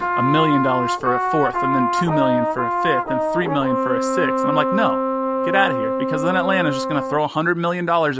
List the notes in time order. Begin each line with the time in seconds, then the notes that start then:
0.00 F4
1.05 F#4
1.54 F4
2.09 D#4
2.57 F4
3.06 D#4
3.45 C#4
3.62 C4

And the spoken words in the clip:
a million dollars for a fourth, and then two million for a fifth, and three million for a sixth." And I'm like, "No, get out of here!" Because then Atlanta's just going to throw a hundred million dollars